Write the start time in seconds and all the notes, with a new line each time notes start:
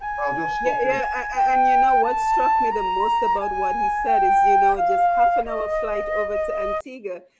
0.00 G#5
1.35 G5
2.03 A5
2.70 A#5
3.39 G#5
4.07 G5
4.76 F5
5.44 D#5